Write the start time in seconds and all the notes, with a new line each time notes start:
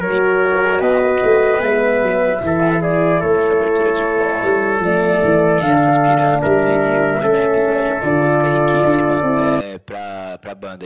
0.00 F#3 F#4 A#4 C#5
0.80 B3 B4 D#5
1.23 A3
1.58 G#3 B3 E5
2.01 F#3
2.40 E3 E4 A4
2.81 G#4 D5
3.20 A3 A4 C#5
4.43 G3
4.79 F3 A3 D5
5.24 E3
5.61 D3 D4 F5
6.41 G3 A#4 E5
7.22 A3 C#4 A4
8.02 D3 F4 D5
8.84 D4
9.22 C4 E4